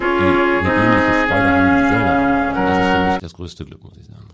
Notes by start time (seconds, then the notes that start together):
0.00 C#4 F4 G#4 C#5
0.63 C4 D#4 D#5
1.27 C#4 F5
1.92 C#3
2.53 F#3 A#4 F#5